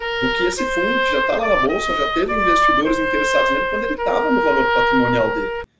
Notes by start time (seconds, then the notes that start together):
0.00 A#4
0.57 C5
1.42 D5
1.68 D#5
2.28 D5
2.84 C5
3.97 A#4